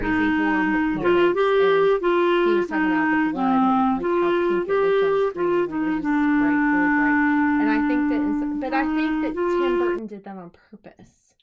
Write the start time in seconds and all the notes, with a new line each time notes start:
0.01 D#4
1.01 F4
1.34 G4
2.00 F4
2.68 D#4
3.34 C4
4.00 F4
4.65 G4
5.35 F4
5.68 D#4
6.01 D4
8.67 D#4
9.33 F4